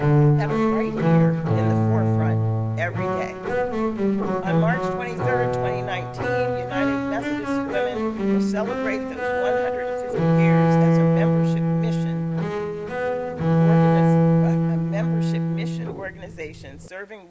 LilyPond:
\new Staff \with { instrumentName = "double bass" } { \time 4/4 \tempo 4 = 121 d4 a4 e4 a,4~ | a,2 fis4 b8 a8 | g8 fis8 e8 fis4 b,4.~ | b,8 b4 cis'4 d'8 cis'8 b8 |
a8 g4 c'4 b4.~ | b8 e2.~ e8~ | e4 gis4 b4 e4~ | e1 | }